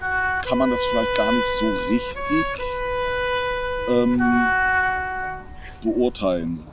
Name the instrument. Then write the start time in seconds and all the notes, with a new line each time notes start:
oboe
0.00 F#4
0.45 B4
2.14 C#5
2.58 B4
4.18 F#4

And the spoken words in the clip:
kann man das vielleicht gar nicht so richtig ähm, beurteilen.